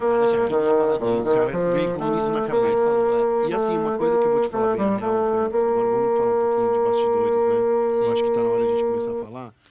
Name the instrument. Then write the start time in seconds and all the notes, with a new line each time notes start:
bassoon
0.00 A#3
0.49 D#3
0.99 A#2
1.23 D#3
1.51 F3
1.98 A3
2.50 A#3
3.50 A3
3.98 A#3
4.51 A3
4.77 G3
5.00 A3
5.51 A#3